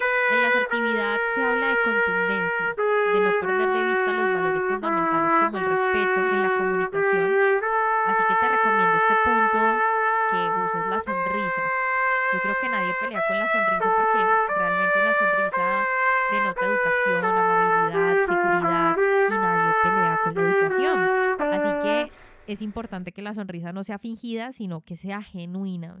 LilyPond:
\new Staff \with { instrumentName = "trumpet" } { \time 4/4 \tempo 4 = 87 b'4 ais'2. | gis'4 fis'2 e'4 | fis'2 g'4 a'4~ | a'1 |
c''2. e''4 | a'4 d''4. c''4. | b'4 a'4 g'8 f'8 e'8 g'8 | a'4. g'8 fis'4 d'4 | }